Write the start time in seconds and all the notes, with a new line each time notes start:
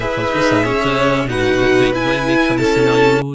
0.00 E4 G#4 B4 E5
0.31 D#4
0.63 C#4 C#5
1.27 D#4 F#4 B4 F#5
1.93 E4 G#5
2.57 C#4 A4 A5